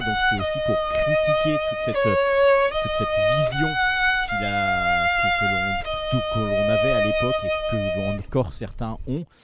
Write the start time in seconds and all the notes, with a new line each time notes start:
0.00 F#5
0.39 D#5
1.94 C#5
2.71 D#5
3.51 F#5
4.28 F5
5.84 D#5